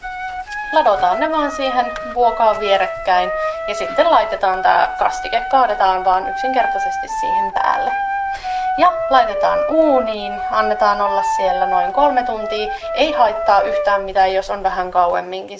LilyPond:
\new Staff \with { instrumentName = "flute" } { \time 4/4 \tempo 4 = 136 fis''4 gis''4 fis''8 e''8 dis''4~ | dis''4 e''2 dis''4 | e''2 fis''2~ | fis''2 g''2 |
a''4 g''2 fis''4 | e''4 d''4 e''4 fis''4~ | fis''4 a''4 g''4 fis''4 | e''8 fis''16 g''16 e''8 d''8 e''8. d''4~ d''16 | }